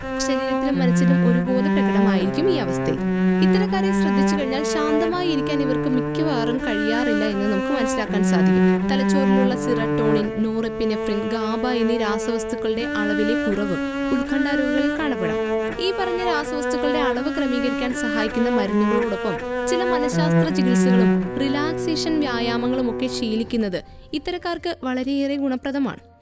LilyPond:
\new Staff \with { instrumentName = "cello" } { \time 4/4 \tempo 4 = 82 c'4 f4 g4 c4 | fis4 g4 a4 d4~ | d4 d'4 c'4 fis4 | g4 d4 a2~ |
a4. d'4 cis'4 d'8~ | d'8 a4 ais4 b4 cis'8~ | cis'8 d'8 b8 gis8 ais8 b4 e8 | fis4 b,2. | }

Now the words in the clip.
ശരീരത്തിലും മനസ്സിലും ഒരുപോലെ പ്രകടമായിരിക്കും ഈ അവസ്ഥയിൽ. ഇത്തരക്കാരെ ശ്രദ്ധിച്ചു കഴിഞ്ഞാൽ ശാന്തമായി ഇരിക്കാൻ ഇവർക്ക് മിക്കവാറും കഴിയാറില്ല എന്ന് നമുക്ക് മനസ്സിലാക്കാൻ സാധിക്കും. തലച്ചോറിലുള്ള സിറട്ടോണിൻ നോറെപ്പിനെഫ്രിൻ ഗാബ എന്നീ രാസവസ്തുക്കളുടെ അളവിലെ കുറവ് ഉത്കണ്ഠാരോഗികളിൽ കാണപ്പെടാം. ഈ പറഞ്ഞ രാസവസ്തുക്കളുടെ അളവ് ക്രമീകരിക്കാൻ സഹായിക്കുന്ന മരുന്നുകളോടൊപ്പം ചില മനഃശാസ്ത്ര ചികിത്സകളും റിലാക്സേഷൻ വ്യായാമങ്ങളും ഒക്കെ ശീലിക്കുന്നത് ഇത്തരക്കാർക്ക് വളരെയേറെ ഗുണപ്രദമാണ്.